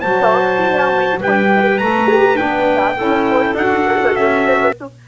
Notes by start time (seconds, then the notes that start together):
0.00 F#3 F#4 C5 A5
1.19 G3 G4 B4 G5
1.78 A3 A4 A#5
2.08 G4
2.36 B3 D4 G5
2.96 C#4 E4 A4
3.54 D4 F#4 F#5
4.14 C#4 E5